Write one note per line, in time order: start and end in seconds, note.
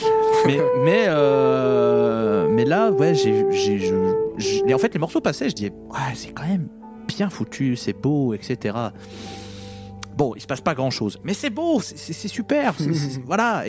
0.01 0.54 A4
0.54 1.08 B4
1.13 1.59 A4
1.59 2.14 G#4
2.19 2.73 A4
2.73 3.79 G4
3.79 4.34 A4
4.40 4.91 G4
4.91 13.08 A4